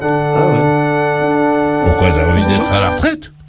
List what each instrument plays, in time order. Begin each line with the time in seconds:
0.00 tuba D3, trombone D4, horn A4, trumpet F#5
1.20 tuba D4
1.81 tuba C#4
2.40 tuba B3, horn B4, trumpet G5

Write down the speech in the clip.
Ah ouais. Pourquoi t'as envie d'être à la retraite?